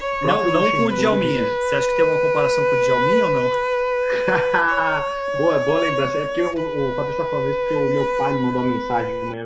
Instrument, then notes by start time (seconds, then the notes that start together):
violin
0.00 C#5
0.89 B4
4.68 C#5
6.56 B4